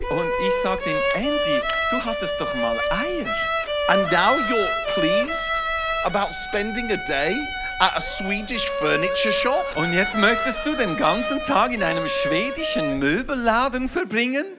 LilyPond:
\new Staff \with { instrumentName = "violin" } { \time 4/4 \tempo 4 = 148 b'2 cis''4 d''4 | e''4 d''2. | e''4 d''4 e''2 | d''4 e''2 fis''4~ |
fis''1~ | fis''4 cis''2. | fis''4 e''4 dis''2~ | dis''4 cis''2 dis''4 | }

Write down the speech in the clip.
Und ich sagte ihm, Andy, du hattest doch mal Eier. And now you're pleased about spending a day at a Swedish furniture shop? Und jetzt möchtest du den ganzen Tag in einem schwedischen Möbelladen verbringen?